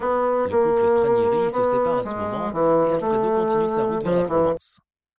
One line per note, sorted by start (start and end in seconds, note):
0.00 0.48 B3
0.51 1.52 A#3
1.52 2.02 B3
2.04 2.52 G#3
2.52 3.00 E3
3.00 4.01 A3
4.04 4.27 F3
4.27 4.53 E3